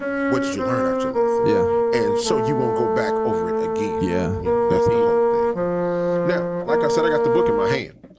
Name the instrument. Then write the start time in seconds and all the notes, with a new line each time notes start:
bassoon
0.00 C#4
0.57 C4
1.13 A#3
2.23 A3
4.43 A#3
5.54 F3
6.66 A#3